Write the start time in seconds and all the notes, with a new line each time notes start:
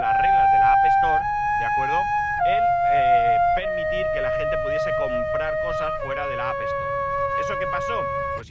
0.00 G5
1.19 G#5
2.39 F5
3.60 D#5
5.99 C#5